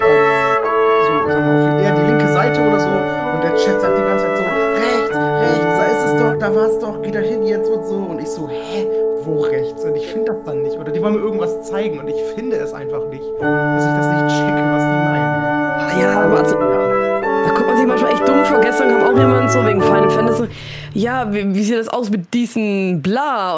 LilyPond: <<
  \new Staff \with { instrumentName = "trumpet" } { \time 4/4 \tempo 4 = 94 e''4 cis''4 fis''2~ | fis''2 e''2 | fis''2 e''2~ | e''1~ |
e''1~ | e''4 fis''2.~ | fis''2 e''4 a''4 | d''8 e''8 fis''4 e''4 d''4 | }
  \new Staff \with { instrumentName = "horn" } { \time 4/4 cis''4 a'2.~ | a'4 b'2 a'4~ | a'1~ | a'1~ |
a'1~ | a'1~ | a'4 b'2 a'4~ | a'8 b'8 a'8 g'4 fis'4. | }
  \new Staff \with { instrumentName = "trombone" } { \time 4/4 a'4 e'4 d'2~ | d'2. cis'4 | d'2 cis'2~ | cis'1~ |
cis'1~ | cis'4 d'2.~ | d'2~ d'8 e'8 cis'4 | d'2 cis'4 a4 | }
  \new Staff \with { instrumentName = "tuba" } { \time 4/4 a2 d2 | d'8 cis'8 b8 a8 g4 a4 | d8 e8 fis8 d8 a2~ | a1~ |
a1~ | a4 d2. | d'8 cis'8 b8 a8 g2 | fis8 g8 a4 a,4 d4 | }
>>